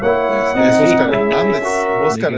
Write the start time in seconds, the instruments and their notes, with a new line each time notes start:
0.00 tuba A#3, trombone E4, horn C#5, trumpet F#5
0.54 tuba C4, trombone D#4, horn D#5
1.05 tuba C#4, trombone E4, horn G#4, trumpet E5
1.62 trombone F#4, horn A#4